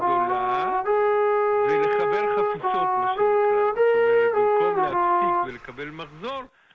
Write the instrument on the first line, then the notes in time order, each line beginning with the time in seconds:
trombone
0.00 F4
0.28 F#4
0.85 G#4
2.62 F#4
3.17 G#4
3.75 A#4
4.33 G#4
4.75 F#4
4.90 F4